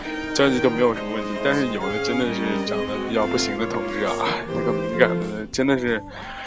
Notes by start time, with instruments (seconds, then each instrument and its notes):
0.00 viola D#4, cello D#4, violin A#4 G5
0.46 cello D#3
0.92 cello G#3, violin C5 D#5
1.79 viola C#4, cello C#4, violin G#4 F5
2.24 cello G3, violin A#4 D#5
2.66 cello G#3, viola C4, violin G#4
2.91 violin F#4
3.13 cello A3, violin F4 F5
3.55 cello A#3, viola A#3, violin C#5
4.45 cello E3, violin G4 C5
4.90 cello F3, viola A3, violin F4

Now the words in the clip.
交际都没有什么问题，但是有的真的是长得比较不行的同志啊，那个敏感的真的是